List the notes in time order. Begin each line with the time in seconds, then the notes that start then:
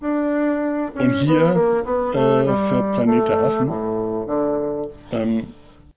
0.00 D4
0.94 C#4
1.26 B3
1.53 A#3
1.84 B3
2.14 A3
2.45 G3
3.05 A3
3.66 A2
4.26 D3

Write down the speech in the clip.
Und hier äh, für Planet der Affen ähm,